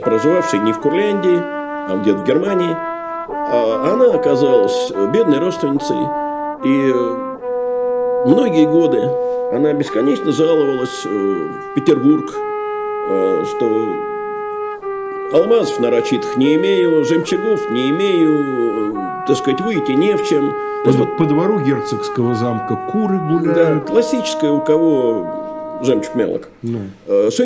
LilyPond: \new Staff \with { instrumentName = "trombone" } { \time 4/4 \tempo 4 = 73 e'4 d'2 e'4 | d'8 c'8 b4 e'4 d'4 | c'4 b2. | g'2. gis'4~ |
gis'2 g'4 gis'4 | ais'4 gis'2 fis'4 | gis'2. fis'4~ | fis'8 gis'8 dis'2. | }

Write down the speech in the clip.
проживавший не в Курляндии, а где-то в Германии. А она оказалась бедной родственницей. И многие годы она бесконечно жаловалась э, в Петербург, э, что алмазов нарочитых не имею, жемчугов не имею, так сказать, выйти не в чем. По, вот, по двору герцогского замка куры гуляют. Да, классическая у кого жемчуг мелок. Да. Э, что